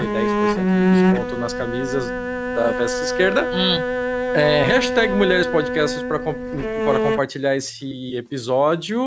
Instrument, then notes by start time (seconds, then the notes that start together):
cello
0.00 G#3
0.56 F#3
1.17 B3
6.61 A3